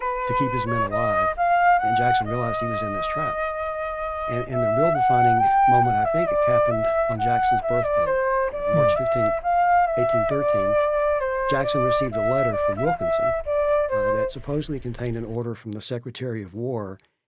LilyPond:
\new Staff \with { instrumentName = "flute" } { \time 4/4 \tempo 4 = 134 b'4. cis''8 dis''4 f''4 | fis''4 dis''2.~ | dis''2 e''4 fis''4 | g''4 fis''8 e''8 d''4 e''4 |
fis''4 e''8 d''8 c''4 d''4 | e''4 f''4 e''4 d''4~ | d''4 c''4 d''4 e''4 | d''8 e''16 f''16 e''4 d''4 c''4 | }